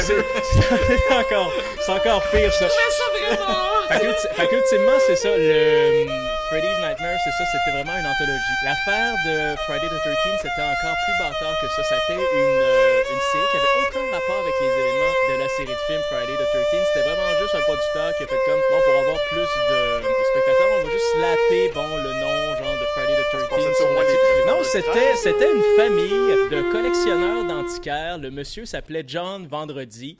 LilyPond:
\new Staff \with { instrumentName = "violin" } { \time 4/4 \tempo 4 = 69 c''2 d''2 | dis''4 c''4 ais'4 dis''4 | f''4 g''2 dis''4 | f''4 dis''4 c''4 cis''4 |
c''2 d''2~ | d''4 c''4 d''4 c''4 | ais'4 dis''4 d''4 c''4~ | c''8 ais'8 gis'4 g'8 f'4. | }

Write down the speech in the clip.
C'est- encore, c'est encore pire, ça. Je trouvais ça vraiment... fait, qu'ulti- fait qu'ultimement, c'est ça, le hum, Freddy's Nightmare, c'est ça, c'était vraiment une anthologie. L'affaire de Friday the 13 c'était encore plus bâtard que ça. C'était une, euh, une série qui avait aucun rapport avec les événements de la série de films Friday the 13 C'était vraiment juste un producteur qui a fait comme, bon, pour avoir plus de, spectateurs, on va juste slapper, bon, le nom, genre, de Friday the Ça se passait 13 Non, c'était, 13, c'était une famille de collectionneurs d'antiquaires. Le monsieur s'appelait John Vendredi.